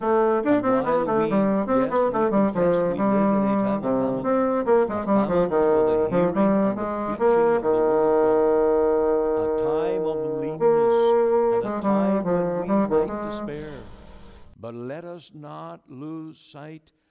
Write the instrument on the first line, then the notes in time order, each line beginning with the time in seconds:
bassoon
0.00 A3
0.44 D4
0.62 C4
0.84 B3
1.06 A3
1.30 G3
1.66 C4
1.90 B3
2.12 A3
2.30 G3
2.54 F3
2.96 G3
3.81 C3
4.23 C4
4.65 A#3
4.88 G#3
5.05 G3
5.27 F3
5.49 D#3
6.10 F3
6.35 G3
6.75 G#3
7.18 A#3
7.61 D#3
10.59 A#3
11.63 G#3
11.82 G3
12.23 F3
12.67 G3
12.89 D#3
13.06 G#3